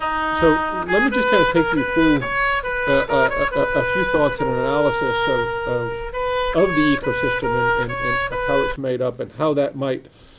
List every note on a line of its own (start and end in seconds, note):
0.00 0.86 D#4
0.87 1.09 G#4
1.11 1.54 B4
1.54 1.75 A#4
1.75 2.19 B4
2.20 2.63 C#5
2.63 3.07 B4
3.08 3.29 A#4
3.29 3.51 C#5
3.51 4.38 B4
4.38 6.12 A#4
6.12 6.56 B4
6.57 7.01 C#5
7.02 7.42 B4
7.42 7.85 A#4
7.88 8.30 C#5
8.30 8.74 B4